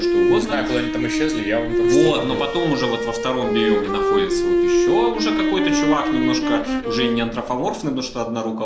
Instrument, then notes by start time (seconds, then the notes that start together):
viola
0.00 F4
0.46 D#4
1.69 F4
2.16 A#4
3.42 G#4
3.87 G4
4.27 F4
5.14 D#4
5.56 D4
5.99 D#4
6.41 D4
6.64 C4
6.83 A#3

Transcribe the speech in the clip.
что Не угодно. знаю, куда они там исчезли, я вам только Вот, но потом уже вот во втором биоме находится вот еще уже какой-то чувак, немножко уже не антропоморфный, потому что одна рука